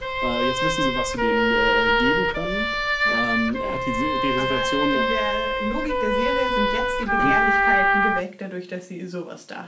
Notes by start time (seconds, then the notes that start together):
0.01 C5
1.17 A#4
2.34 D5
3.53 C5
5.88 B4
7.06 G4